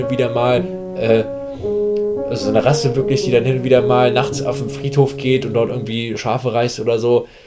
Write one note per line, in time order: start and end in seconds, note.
0.00 0.51 C#4
0.55 1.05 F#3
1.05 1.59 C#4
1.62 2.16 G#3
2.16 2.40 C#4
2.40 2.67 C4
2.68 2.94 A#3
2.98 3.20 G#3
3.20 3.74 F#3
3.75 4.29 G#3
4.30 5.91 C#3